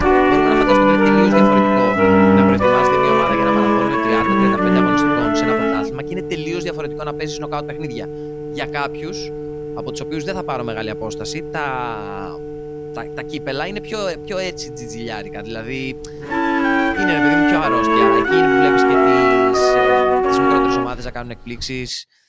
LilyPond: <<
  \new Staff \with { instrumentName = "trumpet" } { \time 4/4 \tempo 4 = 92 d''2 e''2 | d''2 cis''4 d''4 | e''4 fis''2.~ | fis''1~ |
fis''1~ | fis''1~ | fis''4 a''8 g''8 fis''4 cis''4 | fis''4 e''4 dis''4 cis''4 | }
  \new Staff \with { instrumentName = "saxophone" } { \time 4/4 fis'4 b'8 ais'8 b'4 ais'4 | b'2 a'2~ | a'1~ | a'1~ |
a'1~ | a'1~ | a'2.~ a'8 g'8 | fis'1 | }
  \new Staff \with { instrumentName = "clarinet" } { \time 4/4 d'2. cis'4 | fis'4 e'2 d'4~ | d'8 cis'8 d'2.~ | d'1~ |
d'1~ | d'1~ | d'4 e'4 d'4 e'4 | cis'2 b4 cis'4 | }
  \new Staff \with { instrumentName = "cello" } { \time 4/4 b8 a8 g2 g,4 | b8 a8 gis4 a8 g8 fis8 d8 | a4 d2.~ | d1~ |
d1~ | d1~ | d4 cis'4 d'4 a4 | ais2 b4 ais4 | }
>>